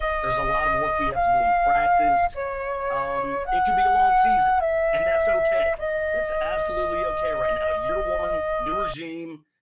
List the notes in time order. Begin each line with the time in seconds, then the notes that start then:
0.00 D#5
1.14 F5
2.34 C#5
3.45 F#5
4.60 E5
5.78 D#5